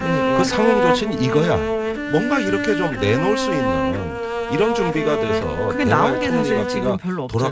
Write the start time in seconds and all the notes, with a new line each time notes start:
0.00 C4
0.50 B3
0.98 A3
1.95 D4
2.95 C4
3.96 A#3
4.93 A3
5.42 B3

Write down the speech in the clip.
네, 네. 그 상응 조치는 이거야. 뭔가 이렇게 좀 내놓을 수 있는 이런 준비가 돼서 그게 나온 게 사실 지금 별로 없잖아요.